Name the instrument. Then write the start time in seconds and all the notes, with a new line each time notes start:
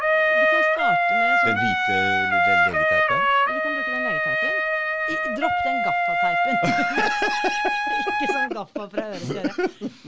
trumpet
0.00 D#5
0.78 F5
1.55 F#5
2.31 F5
2.73 D#5
3.08 C#5
3.46 D#5
5.41 F5
6.93 G#5